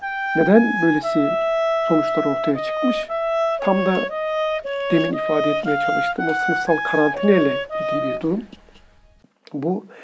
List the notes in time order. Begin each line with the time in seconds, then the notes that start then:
0.00 G5
0.52 G#5
1.02 E5
2.54 D#5
3.07 E5
3.59 C#5
4.09 D#5
4.64 C#5
5.12 D#5
5.63 F5
6.17 F#5
6.66 G#5
7.15 C#5
7.69 D#5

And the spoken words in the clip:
neden böylesi sonuçlar ortaya çıkmış? Tam da demin ifade etmeye çalıştığım o sınıfsal karantina ile ilgili bir durum. Bu